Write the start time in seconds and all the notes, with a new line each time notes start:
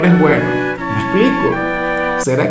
0.00 D4 F#4 A4 F#5
0.38 B4 G#5
0.76 C#4 E4 C#5 A5
1.50 B3 D5 G5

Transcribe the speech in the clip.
eres bueno. ¿Me explico? ¿Será